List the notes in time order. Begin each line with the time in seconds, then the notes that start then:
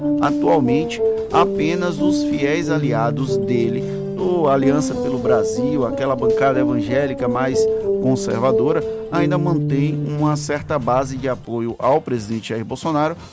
0.00 D4
0.65 A#3
0.97 A3
1.32 G3
1.97 D4
2.62 D3
3.26 G3
4.60 C4
4.93 B3
5.23 A3
5.55 B3
5.88 C#4
6.20 A3
6.53 D4
6.88 C#4
7.19 B3
7.51 A3
7.82 G3
8.47 A3
9.11 D3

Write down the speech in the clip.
Atualmente, apenas os fiéis aliados dele, o Aliança pelo Brasil, aquela bancada evangélica mais conservadora, ainda mantém uma certa base de apoio ao presidente Jair Bolsonaro,